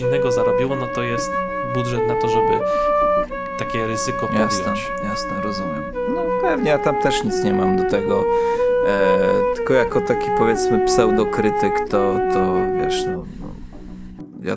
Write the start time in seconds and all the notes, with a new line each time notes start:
0.00 B4
0.68 C#5
1.95 A4
2.59 D5
3.29 C#5
5.93 B4
6.57 G#4
7.25 F#4
7.92 A#4
8.56 B4
9.56 A#4
9.90 G#4
10.53 F#4
11.20 G#4
11.89 F#4